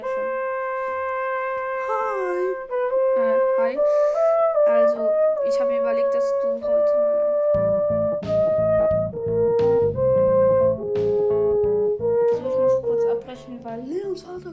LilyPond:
\new Staff \with { instrumentName = "horn" } { \time 4/4 \tempo 4 = 145 c''1~ | c''2~ c''8 b'8 c''4~ | c''4 d''4 e''4 d''4 | dis''4 cis''2. |
d''1 | dis''2 ais'2 | c''2 gis'2~ | gis'4 ais'4 c''4 ais'4 | }